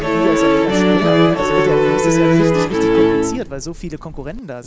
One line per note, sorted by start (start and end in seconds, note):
0.00 0.33 A3
0.00 0.71 E4
0.00 1.01 A4
0.00 0.67 C#5
0.38 0.67 C#4
0.67 1.00 F#3
0.67 1.03 D4
0.67 1.35 D5
1.01 1.35 E3
1.01 1.37 E4
1.01 1.34 G#4
1.34 2.01 D3
1.34 2.03 F#4
1.34 2.34 A4
1.34 1.68 C#5
1.69 2.69 B4
2.01 2.68 E3
2.01 2.53 E4
2.37 2.71 G#4
2.53 2.70 D4
2.69 3.37 A2
2.69 3.38 C#4
2.69 3.39 E4
2.69 3.36 A4